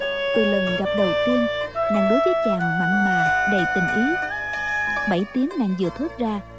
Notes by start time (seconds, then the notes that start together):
0.00 C#5
0.83 D5
1.74 E5
2.58 F#5
4.29 G#5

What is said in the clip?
từ lần gặp đầu tiên, nàng đối với chàng mặn mà, đầy tình ý. Bảy tiếng nàng vừa thốt ra